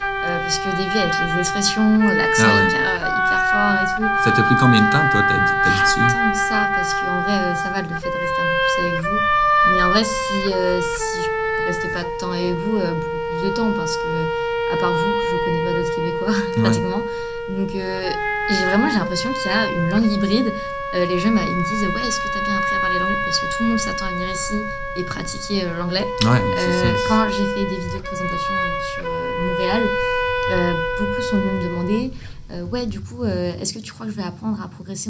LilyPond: \new Staff \with { instrumentName = "oboe" } { \time 4/4 \tempo 4 = 60 g'2 a'4 fis'4 | g'1 | c''4 d''4 c''8 ais'8 a'4 | ais'1~ |
ais'2 gis'4 c''4 | cis''1~ | cis''2 b'2 | cis''4 b'2. | }